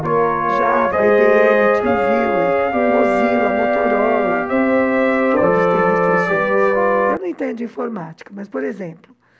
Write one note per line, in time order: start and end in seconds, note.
0.00 0.91 A#3
0.00 0.92 F4
0.00 0.45 A#4
0.00 0.91 C#5
0.48 0.92 C#5
0.91 1.82 G#3
0.91 2.71 G#4
0.91 1.81 C5
0.91 1.81 D#5
1.82 2.73 C#4
1.82 2.72 C#5
1.82 4.49 F5
2.72 4.50 B3
2.72 5.40 G4
2.72 4.49 D5
4.49 5.40 C4
4.49 6.28 C5
4.49 5.36 E5
5.36 6.27 F3
5.36 6.28 A4
5.36 7.15 D5
6.27 7.17 G3
6.27 6.73 G4
6.27 7.17 B4
6.74 7.17 F4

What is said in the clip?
Java, IBM, TeamViewer, Mozilla, Motorola, todos têm restrições. Eu não entendo informática, mas, por exemplo,